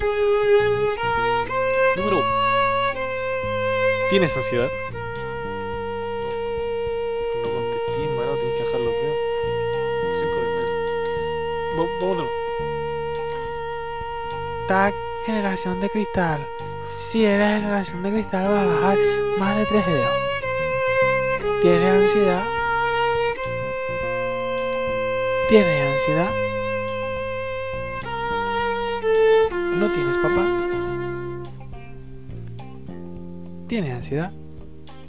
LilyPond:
\new Staff \with { instrumentName = "violin" } { \time 4/4 \tempo 4 = 61 gis'4 ais'8 c''8 cis''4 c''4~ | c''4 ais'2.~ | ais'1~ | ais'1~ |
ais'2~ ais'8. gis'4 cis''16~ | cis''8. c''4 gis'4 ais'4 c''16~ | c''1~ | c''8 ais'4 a'8 f'2 | }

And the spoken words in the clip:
Dale. Número uno. ¿Tienes ansiedad? No. No contesté, embarado, tenés que bajar los dedos. Uy. Cinco dedos, eso. Va- Vamos de nuevo. Tag, generación de cristal. Si eres generación de cristal, vas a bajar más de tres dedos. ¿Tienes ansiedad? ¿Tienes ansiedad? ¿No tienes papá? ¿Tienes ansiedad?